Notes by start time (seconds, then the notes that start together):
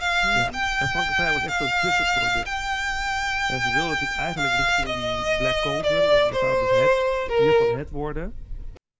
0.00 F5
0.53 G5
1.47 F5
2.45 G5
4.36 F5
4.86 D#5
5.83 D5
6.32 C5
7.28 A#4